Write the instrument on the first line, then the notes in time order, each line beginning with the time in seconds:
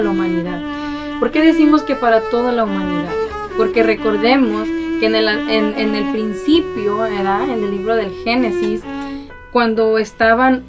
viola
0.00 E4
0.44 D4
1.32 E4
1.75 A4
2.67 D4
3.07 A4
3.30 G#4
3.50 F#4
3.75 E4
3.97 D4
4.43 E4
5.30 D4
5.72 C#4
6.16 F#4
8.37 F4
8.83 C#4